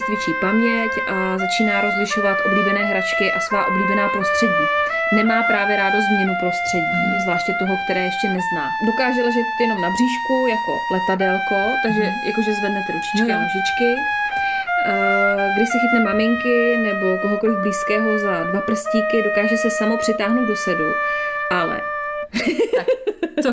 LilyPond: \new Staff \with { instrumentName = "trumpet" } { \time 4/4 \tempo 4 = 86 c''2 f''4 d''4 | e''4 c''4 d''4 e''8 f''8 | g''4 f''2 g''4 | a''2 ais''2 |
g''4 gis''2 g''4 | gis''8 g''8 f''4 g''8 f''8 dis''4~ | dis''4 d''2 dis''4~ | dis''4 d''2. | }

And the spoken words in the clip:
cvičí paměť a začíná rozlišovat oblíbené hračky a svá oblíbená prostředí. Nemá právě rádo změnu prostředí, mm-hmm. zvláště toho, které ještě nezná. Dokáže ležet jenom na bříšku jako letadélko, takže mm-hmm. jakože zvedne ty ručičky jo. a nožičky. Eh, Když se chytne maminky nebo kohokoliv blízkého za dva prstíky, dokáže se samo přitáhnout do sedu, ale Co